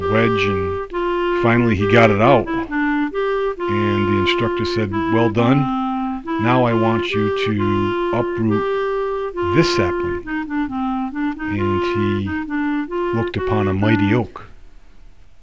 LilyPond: \new Staff \with { instrumentName = "clarinet" } { \time 4/4 \tempo 4 = 135 g'2 f'2 | g'4 f'8 e'8 d'4 g'4 | f'2. e'4 | c'2 e'4 f'4 |
g'4 f'2 g'4~ | g'4 f'2 dis'8 d'8 | c'4 d'8 dis'8 f'4. dis'8 | d'4 f'4 fis'4 d'4 | }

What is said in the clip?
wedge, and finally he got it out. And the instructor said, Well done. Now I want you to uproot this sapling. And he looked upon a mighty oak.